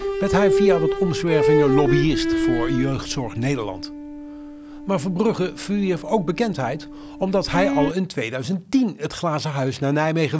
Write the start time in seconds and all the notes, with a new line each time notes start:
0.00 G4
1.27 A4
1.66 G4
1.84 F4
2.11 E4
2.92 D4
7.51 C#4